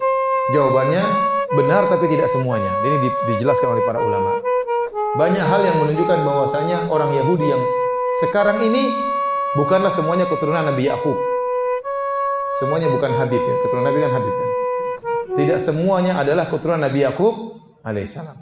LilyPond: \new Staff \with { instrumentName = "saxophone" } { \time 4/4 \tempo 4 = 122 c''2 cis''4 b'4~ | b'4 cis''2 b'4 | ais'4 b'8 ais'8 gis'4 ais'4 | gis'2 ais'4 b'4~ |
b'4 cis''2.~ | cis''2 b'2 | cis''2 b'8 ais'8 b'4~ | b'2~ b'8 ais'8 fis'4 | }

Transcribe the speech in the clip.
Jawabannya benar tapi tidak semuanya. Ini dijelaskan oleh para ulama. Banyak hal yang menunjukkan bahwasanya orang Yahudi yang sekarang ini bukanlah semuanya keturunan Nabi Yakub. Semuanya bukan Habib ya. Keturunan Nabi kan Habib kan. Tidak semuanya adalah keturunan Nabi Yakub alaihissalam.